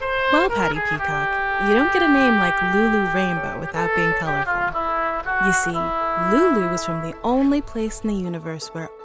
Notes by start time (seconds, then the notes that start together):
0.00 C5
0.49 A#4
0.74 G#4
0.98 G4
3.74 A4
4.25 G4
4.45 F4
4.73 E4
5.24 F#4
5.72 E4